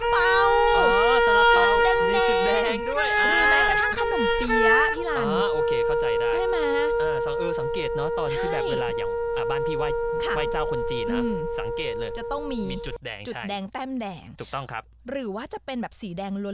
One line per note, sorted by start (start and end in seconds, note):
0.00 2.95 A#4
2.95 3.95 G#4
3.96 4.46 A#4
4.48 4.96 A4
4.96 12.96 A#4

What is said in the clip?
เปาอ๋อสลับจุดเปาแดงๆนี่จุดแดงด้วยาหรือแม้กระทั่งขนมเปี๊ยะพี่รันอ๋อโอเคเข้าใจได้ ใช่ไหมอ่าสังเออสังเกตเนาะตอนที่ใช่แบบเวลาอย่างอ่าบ้านพี่ไหว้ค่ะไหว้เจ้าคนจีนนะอืมสังเกตเลยจะต้องมีมีจุดแดงจุดใช่แดงแต้มแดงถูกต้องครับ หรือว่าจะเป็นแบบสีแดง